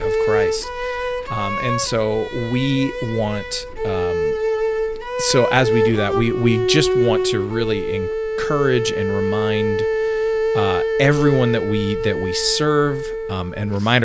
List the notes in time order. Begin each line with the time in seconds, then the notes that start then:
0.00 A4
0.62 B4
1.26 C#5
1.86 B4
3.76 A4
5.01 B4
5.60 A4
5.95 G4
6.24 F#4
7.50 A4